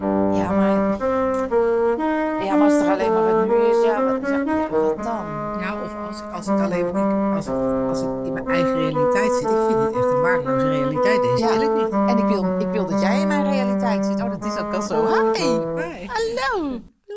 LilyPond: \new Staff \with { instrumentName = "bassoon" } { \time 4/4 \tempo 4 = 121 g,4 g4 c'4 ais4 | dis'4 d'4 a4 ais4 | c'8 cis'8 dis'8 dis8 gis2~ | gis4 g8 f8 g4 c4~ |
c4 c'4 b4 a4 | b4 c'4 b4 a4 | g4 fis4 g2~ | g4 gis4 a4 e4 | }